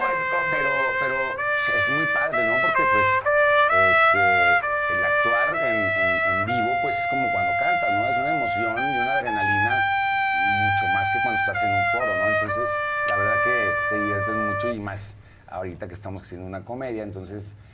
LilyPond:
\new Staff \with { instrumentName = "trumpet" } { \time 4/4 \tempo 4 = 130 c''2. d''4~ | d''4 e''4 c''4 d''4 | e''4 f''4 d''2 | e''2 f''2~ |
f''2. g''4 | gis''4 g''2.~ | g''4 f''4 dis''4 d''4~ | d''1 | }